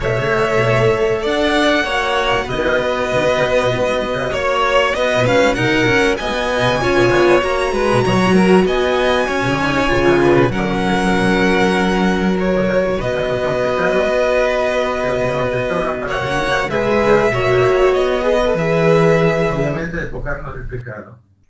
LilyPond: <<
  \new Staff \with { instrumentName = "violin" } { \time 4/4 \tempo 4 = 97 e''2 fis''2 | dis''2. cis''4 | dis''8 f''8 fis''4 gis''2 | ais''2 gis''2~ |
gis''4 fis''2. | cis''4 dis''2.~ | dis''2 fis''4 e''4~ | e''4 dis''4 e''2 | }
  \new Staff \with { instrumentName = "violin" } { \time 4/4 cis''2 d''4 cis''4 | b'2. cis''4 | b'4 ais'4 dis''4 cis''4~ | cis''8 b'8 cis''8 ais'8 dis''4 cis''4~ |
cis''8 b'8 ais'2.~ | ais'4 b'2.~ | b'2 cis''4 b'4 | cis''4. b'2~ b'8 | }
  \new Staff \with { instrumentName = "viola" } { \time 4/4 a'2. fis'4~ | fis'1~ | fis'2. f'4 | fis'2.~ fis'8 dis'8 |
f'4 cis'2. | fis'1~ | fis'2. gis'4 | fis'4. gis'16 a'16 gis'2 | }
  \new Staff \with { instrumentName = "cello" } { \time 4/4 a2 d'4 ais4 | b2. ais4 | b8 cis'8 dis'8 cis'8 b4 cis'8 b8 | ais8 gis8 fis4 b4 cis'4 |
cis4 fis2.~ | fis4 b2.~ | b2 ais4 gis4 | ais4 b4 e2 | }
>>